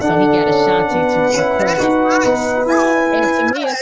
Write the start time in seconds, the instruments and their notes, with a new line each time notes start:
0.00 trombone D4, tuba D4, horn A4, trumpet F#5
0.46 tuba C#4
0.89 tuba B3, horn B4
1.33 tuba C#4, trombone E4
1.78 tuba D#4, trombone F#4
2.23 tuba B3, trombone D#4
2.65 tuba E4, trombone E4, trumpet G#5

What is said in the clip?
So he got Ashanti to You- record that it. is not true. And Tamia